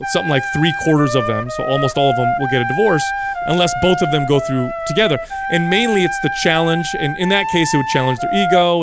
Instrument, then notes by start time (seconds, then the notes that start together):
flute
0.01 G5
0.96 D5
1.45 D#5
1.94 F5
2.39 G5
3.34 F5
4.30 E5
5.29 G5
7.19 A5
8.17 F5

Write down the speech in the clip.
It's something like three quarters of them, so almost all of them will get a divorce unless both of them go through together. And mainly it's the challenge. And in that case, it would challenge their ego.